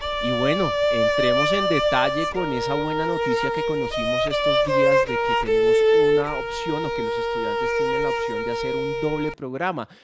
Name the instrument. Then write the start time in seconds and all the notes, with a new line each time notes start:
violin
0.00 D5
2.34 A#4
3.90 D#5
4.30 D5
4.67 C5
5.06 A#4
5.46 A4
6.26 A#4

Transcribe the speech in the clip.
Y bueno, entremos en detalle con esa buena noticia que conocimos estos días de que tenemos una opción o que los estudiantes tienen la opción de hacer un doble programa.